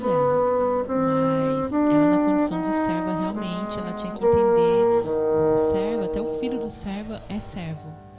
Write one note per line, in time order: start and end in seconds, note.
0.00 0.83 B3
0.87 1.70 C4
1.70 2.50 D4
2.50 3.33 D#4
3.34 4.18 G#3
4.20 5.03 A#3
5.03 6.70 D#3